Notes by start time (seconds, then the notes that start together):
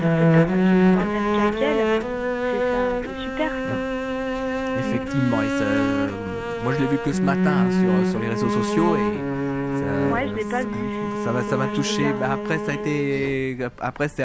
0.00 E3
0.47 F#3
1.02 G#3
1.53 A3
2.02 B3
3.06 C4
5.07 C#4
6.08 A#3
7.12 F#3
8.14 G#3
9.14 C#3
10.16 G#3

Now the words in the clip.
certaines personnes qui sont dans le même cas qu'elle. C'est ça, c'est super ça. Effectivement et ça, euh, moi je l'ai vu que ce matin hein, sur sur les réseaux sociaux et ça, Ouais, je l'ai pas ça- vu. Ça m'a ça touché. Bah, après ça a Mm. été après c'est